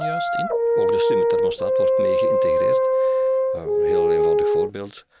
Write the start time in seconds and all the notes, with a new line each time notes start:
0.00 F5
0.50 A#4
1.58 C5
3.64 G#4